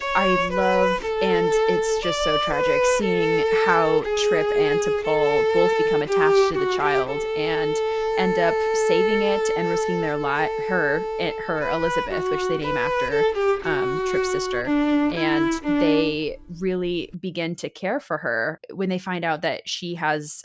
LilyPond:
\new Staff \with { instrumentName = "violin" } { \time 4/4 \tempo 4 = 119 cis''4 b'4 a'2 | d''4 b'4 a'2 | gis'2 a'2 | g'4 fis'8 g'8 a'2~ |
a'1~ | a'2. b'4 | fis'4 b'4 a'8 g'8 fis'4~ | fis'4 d'4 e'4 d'4 | }